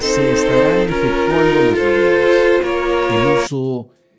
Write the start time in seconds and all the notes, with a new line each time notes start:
0.00 C4 D#4 A4 C5
0.87 C#4 F4 A#4
1.30 D#4
1.73 F4 A4 C5
2.62 A#3 A#4 C#5